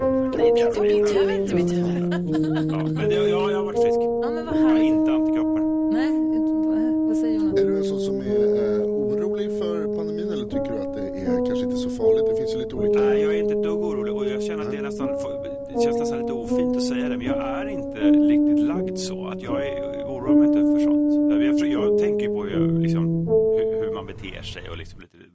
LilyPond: \new Staff \with { instrumentName = "tuba" } { \time 4/4 \tempo 4 = 80 c'8 ais8 gis8 g8 f4 dis4 | gis4 ais4 dis'2~ | dis'2 g4 gis4~ | gis2 cis'4 b4 |
a4 gis2. | cis'4 ais4 b4 cis'4 | d'4 fis4 cis'4 d'4~ | d'4 gis4 e4 a4 | }